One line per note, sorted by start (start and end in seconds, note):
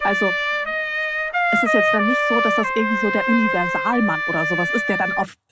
0.00 0.65 D5
0.65 1.31 D#5
1.33 1.66 F5
1.66 1.98 D#5
1.98 2.64 D5
2.64 3.93 C5
3.93 5.24 D5